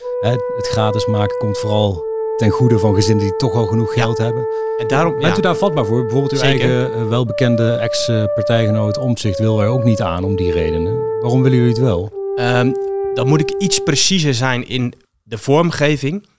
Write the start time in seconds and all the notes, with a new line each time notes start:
0.00 B4
1.93 A4
7.26 D5
9.22 C#5
10.19 A4
12.11 G4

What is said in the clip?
Hè? Het gratis maken komt vooral ten goede van gezinnen die toch al genoeg geld hebben. En daarom bent u daar vatbaar voor? Bijvoorbeeld uw Zeker. eigen welbekende ex-partijgenoot Omzicht wil er ook niet aan om die redenen. Waarom willen jullie het wel? Um, dan moet ik iets preciezer zijn in de vormgeving.